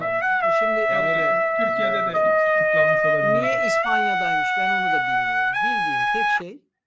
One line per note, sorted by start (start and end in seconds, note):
0.00 0.21 E5
0.21 0.42 F#5
0.42 2.13 E5
2.13 3.41 D#5
3.41 3.83 E5
3.83 5.53 F#5
5.53 6.39 G#5